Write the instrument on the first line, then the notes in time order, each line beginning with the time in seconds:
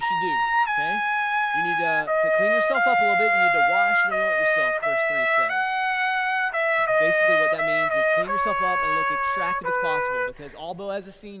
trumpet
0.00 A#5
0.66 G#5
2.06 D#5
2.74 F5
4.10 D#5
4.81 E5
5.49 F#5
6.52 E5
6.86 D#5
7.57 E5
7.90 D#5
8.27 C#5
9.64 B4